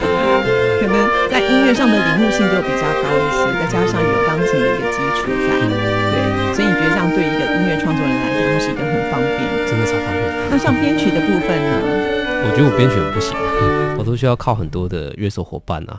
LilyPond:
<<
  \new Staff \with { instrumentName = "oboe" } { \time 4/4 \tempo 4 = 137 f''2 d''4 g''4 | gis''4 g''8 f''8 dis''4 f''4~ | f''8 dis''8 d''4 c''4 d''4 | c''4 d''4 dis''4 f''4 |
g''2 gis''2 | f''1 | g''2. fis''4~ | fis''4 e''4. d''4. | }
  \new Staff \with { instrumentName = "violin" } { \time 4/4 a'8 ais'8 c''4 ais'8 c''8 d''4 | dis''4 d''4 c''2 | ais'8 a'8 ais'4 c''4 ais'4 | g'4 d''4. c''8 ais'4~ |
ais'2 c''2 | ais'1~ | ais'2 a'2 | b'2 a'2 | }
  \new Staff \with { instrumentName = "cello" } { \time 4/4 c'4 f'2 ais'4 | dis'8 f'8 g'2 c'4 | f'1 | dis'4 g'2 f'4 |
dis'1 | d'1 | dis'2 e'4 d'4~ | d'2 cis'4 fis'4 | }
  \new Staff \with { instrumentName = "tuba" } { \time 4/4 f8 g8 a4 ais4 g4 | c'4 b4 c'8 ais8 a8 g8 | f4 ais4 a4 ais4 | c'4 b4 c'4 d'4 |
dis'4 d'4 c'4 gis4 | ais1 | dis4 d'4 cis'4 d'8 cis'8 | b8 a8 g4 a4 d4 | }
>>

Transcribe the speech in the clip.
可能在音乐上的领悟性就比较高一些，再加上有钢琴的一个基础在，嗯，对，所以你觉得这样对一个音乐创作人来讲，它是一个很方便的。真的超方便。那像编曲的部分呢？我觉得我编曲很不行，我都需要靠很多的乐手伙伴啊。